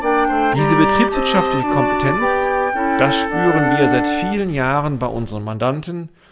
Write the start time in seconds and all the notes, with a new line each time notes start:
0.00 A#3 D4 D5 G5
0.28 A3 C5
0.54 G3 G4 D5 A#5
1.09 C4 D#5 A5
1.62 D4 F#4 D5
2.17 B3 G4 G5
2.72 C#4 E4 A4
3.29 D4 F#5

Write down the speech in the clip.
Diese betriebswirtschaftliche Kompetenz, das spüren wir seit vielen Jahren bei unseren Mandanten,